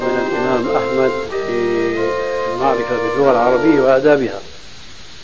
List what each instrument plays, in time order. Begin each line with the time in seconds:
0.00 tuba C4, trombone D#4, horn G4, trumpet C5
0.30 tuba A#3, trombone D4
0.61 tuba A3, trombone C4, horn C5, trumpet F5
1.29 tuba G3, trombone G4, horn A#4, trumpet D#5
1.92 tuba A3, trombone F4, horn C5
2.57 tuba A#3, horn A#4, trumpet D5
3.22 trombone D4, horn F4, trumpet A#4
3.58 tuba A3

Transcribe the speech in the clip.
من الإمام أحمد في المعرفة باللغة العربية وآدابها.